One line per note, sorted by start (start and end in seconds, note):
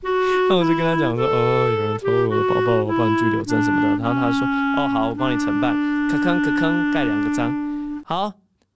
0.02 0.57 F#4
0.57 1.14 E4
1.15 2.00 A4
2.01 2.28 G4
2.28 2.85 F#4
2.85 3.42 E4
3.45 3.99 D4
3.99 5.13 C#4
5.15 8.00 D4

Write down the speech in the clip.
然后我就跟他讲说哦，有人偷我的包包，我办拘留证什么的。然后他说哦好，我帮你承办，可坑可坑盖两个章，好，